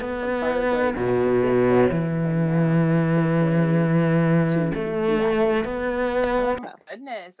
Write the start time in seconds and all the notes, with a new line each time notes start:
0.00 B3
0.96 B2
1.90 E3
4.74 A3
5.64 B3